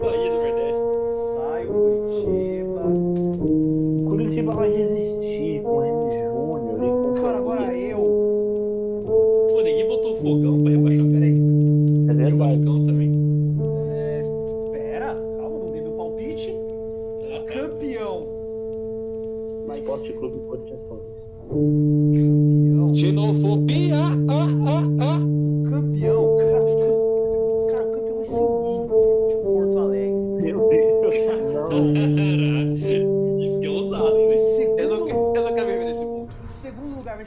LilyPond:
\new Staff \with { instrumentName = "tuba" } { \time 4/4 \tempo 4 = 53 ais4. gis8 fis8 f8 dis4 | gis4 ais4 b4 gis4 | a4 d2. | a1~ |
a2. d4~ | d2. a4~ | a4 ais8 a8 g4 a4 | d4 g4 a4 ais4 | }